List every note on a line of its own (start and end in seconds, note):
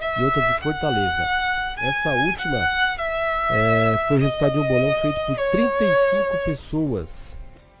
0.00 0.60 E5
0.61 1.76 F#5
1.76 2.36 G#5
2.38 2.98 F#5
2.98 4.18 E5
4.20 5.37 D#5
5.37 6.57 C#5